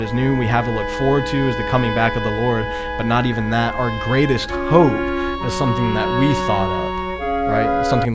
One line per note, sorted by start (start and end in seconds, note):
0.00 4.47 G#3
0.00 4.48 D#4
0.00 3.57 B4
0.00 5.37 G#5
3.57 4.46 C5
4.47 5.37 C#4
4.47 5.37 F4
4.47 7.61 C#5
5.38 7.18 F#3
5.38 7.18 F#4
5.38 7.17 A#5
7.18 8.05 C#4
7.18 8.05 G#4
7.18 8.05 F5
7.62 8.05 B4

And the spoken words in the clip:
is new we have to look forward to is the coming back of the Lord, but not even that. Our greatest hope is something that we thought up, right? something